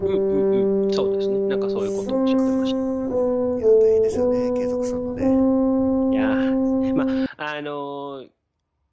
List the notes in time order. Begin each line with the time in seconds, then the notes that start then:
0.00 G3
2.05 C4
3.10 B3
3.60 A3
4.14 B3
5.20 C4